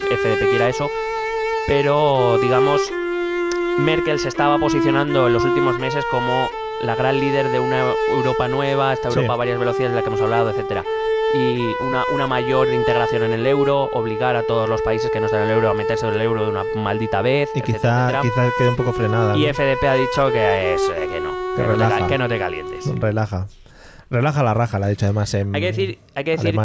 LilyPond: \new Staff \with { instrumentName = "violin" } { \time 4/4 \tempo 4 = 83 g'4 a'2 g'4 | f'2 e'4 f'4 | ais'4 a'2.~ | a'4 g'2 a'4 |
b'4 a'4. gis'8 a'4~ | a'1~ | a'4 b'4 fis'4 b'4 | a'8 g'8 fis'2. | }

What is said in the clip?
FDP quiera eso, pero digamos, Merkel se estaba posicionando en los últimos meses como la gran líder de una Europa nueva, esta. Europa a varias velocidades de la que hemos hablado, etcétera. Y una, una mayor integración en el euro, obligar a todos los países que no están en el euro a meterse en el euro de una maldita vez, Y etcétera, quizá, quede un poco frenada. Y ¿no? FDP ha dicho que, es, eh, que no, Que que, no te, que no te calientes. Relaja. Relaja la raja, la ha dicho además en Hay que decir, hay que decir alemán.